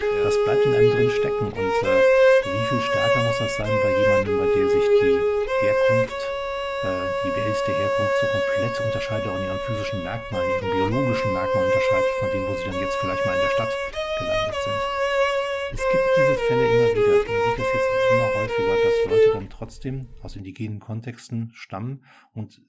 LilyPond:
\new Staff \with { instrumentName = "violin" } { \time 4/4 \tempo 4 = 99 gis'2~ gis'8 ais'8 c''4 | cis''2 c''4 gis'4~ | gis'4 c''4 cis''2~ | cis''1~ |
cis''4 c''8 ais'8 c''2~ | c''4 cis''2 dis''4 | cis''2 c''4 ais'4 | gis'8 ais'8 c''4. ais'4 a'8 | }